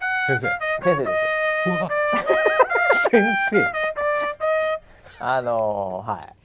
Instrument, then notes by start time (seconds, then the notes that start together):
trumpet
0.00 F#5
0.43 F5
0.59 D#5
0.81 C#5
1.05 D#5
1.88 D5
2.25 D#5
2.68 F5
3.12 G5
3.53 F5
3.73 D#5
3.96 D5
4.40 D#5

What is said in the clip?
先生？先生です。うわ。先生あのーはい。